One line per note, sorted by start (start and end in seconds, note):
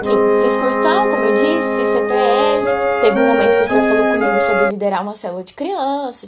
0.00 2.61 G#3
0.00 2.09 C4
0.00 2.12 G#4
0.00 2.65 D#5
2.09 3.13 G#4
2.09 2.62 C5
2.62 3.13 C#4
2.62 3.67 C#5
2.62 3.15 F5
3.13 3.39 C4
3.13 3.67 A#4
3.13 3.66 G5
3.44 3.69 A#3
3.66 4.20 C4
3.66 4.71 G#4
3.66 4.20 D#5
3.66 4.18 G#5
4.20 4.71 C#4
4.20 4.71 C#5
4.20 4.71 F5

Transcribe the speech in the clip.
Enfim, fiz cursão, como eu disse, fiz CTL. Teve um momento que o senhor falou comigo sobre liderar uma célula de criança e